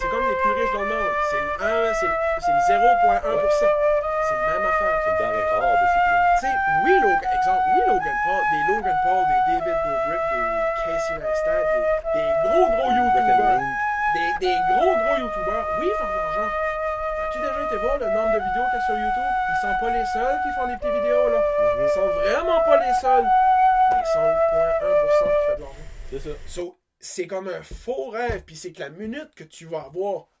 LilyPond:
\new Staff \with { instrumentName = "flute" } { \time 4/4 \tempo 4 = 75 c''4 d''4 e''4 f''4 | d''4 dis''2 f''4 | g''4 fis''4 gis''4 fis''4 | e''2 dis''4 e''4 |
fis''4 gis''4 fis''8 e''8 dis''4~ | dis''2~ dis''8 e''8 fis''4~ | fis''2 d''2 | e''8 fis''16 g''16 fis''4 e''4 d''4 | }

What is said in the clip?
C'est comme les plus riches dans le monde. C'est le 1, c'est le, c'est le 0.1%. C'est le même affaire. C'est une denrée rare, basically. Tu sais, oui, Logan, exemple, oui, Logan Paul, des Logan Paul, des David Dobrik, des Casey Neistat, des, des gros, gros YouTubers, des, des gros, gros YouTubers, oui, ils font de l'argent. Mais as-tu déjà été voir le nombre de vidéos qu'il y a sur YouTube? Ils sont pas les seuls qui font des petites vidéos, là. Mhm. Ils sont vraiment pas les seuls. Mais ils sont le 0.1% qui fait de l'argent. C'est ça. So, c'est comme un faux rêve, puis c'est que la minute que tu vas avoir